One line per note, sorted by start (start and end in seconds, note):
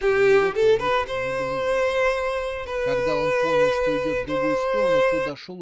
0.01 0.54 G4
0.54 0.79 A4
0.79 1.05 B4
1.07 2.65 C5
2.65 4.25 B4
4.28 5.30 C5